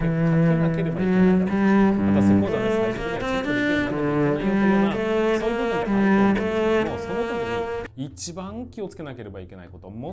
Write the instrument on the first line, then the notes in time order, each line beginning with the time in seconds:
cello
0.00 E3
0.98 F#3
1.49 G3
1.97 G2
2.47 A3
2.96 A#3
3.20 C4
3.44 D4
3.90 D3
4.42 G3
4.92 A3
5.41 A#3
5.86 G3
6.38 A3
6.86 A#3